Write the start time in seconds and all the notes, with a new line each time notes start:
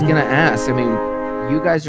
0.00 G#3 C4 D#4 G#4